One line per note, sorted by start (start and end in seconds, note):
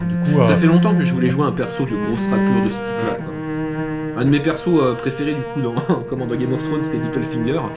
0.00 1.59 F3
1.60 1.87 A#3
1.88 2.15 G#3
2.16 2.69 G3
2.69 3.19 A#3
3.19 4.26 D#3
4.31 6.16 A#3
6.16 7.76 D#3